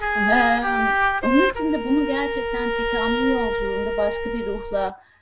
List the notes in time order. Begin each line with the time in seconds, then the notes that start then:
0.00 G#4
0.62 G4
1.22 C5
1.54 A#4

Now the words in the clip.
Ee, onun için de bunu gerçekten tekamül yolculuğunda başka bir ruhla